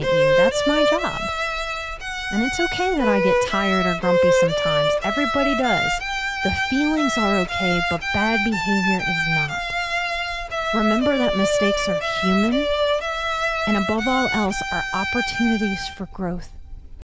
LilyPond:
\new Staff \with { instrumentName = "violin" } { \time 4/4 \tempo 4 = 120 c''4 d''4 e''2 | fis''2 b'4 e''4 | c''4 d''4 e''4~ e''16 f''8. | g''2 e''4 f''4 |
g''4 a''4 g''4 f''4~ | f''4 e''4 d''2 | e''4 d''4 e''2 | fis''4 g''2. | }